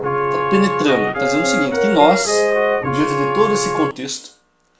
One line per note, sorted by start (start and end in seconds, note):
0.00 1.14 C#3
0.00 0.87 F4
0.00 1.12 G#4
0.00 0.86 C#5
0.86 1.13 F#4
0.86 1.14 D#5
1.13 1.41 C#4
1.13 1.69 G#4
1.13 2.27 C#5
1.13 1.70 F5
1.41 1.69 C4
1.70 1.97 A#3
1.70 2.25 A#4
1.70 1.98 F#5
1.97 2.25 F#3
1.97 2.27 F5
2.25 2.81 G#3
2.25 2.53 G#4
2.25 2.82 C5
2.25 2.83 D#5
2.54 2.82 F#4
2.82 3.91 C#3
2.82 3.91 F4
2.82 3.91 G#4
2.82 3.91 C#5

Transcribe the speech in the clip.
Está penetrando, está dizendo o seguinte, que nós, diante de todo esse contexto,